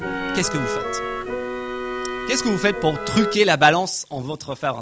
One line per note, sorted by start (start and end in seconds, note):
0.00 0.42 F#3
0.00 0.40 C#4
0.00 0.40 A#4
0.00 0.42 F#5
0.40 0.81 G#3
0.40 0.82 G#4
0.40 0.82 B4
0.40 1.24 E5
0.81 1.23 A#3
0.81 2.93 F#4
0.81 1.24 C#5
1.24 2.73 B3
1.24 3.36 B4
1.24 2.92 D#5
2.73 2.94 A#3
2.93 3.36 G#3
2.93 3.35 G#4
2.93 3.36 E5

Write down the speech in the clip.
qu'est-ce que vous faites? Qu'est-ce que vous faites pour truquer la balance en votre faveur?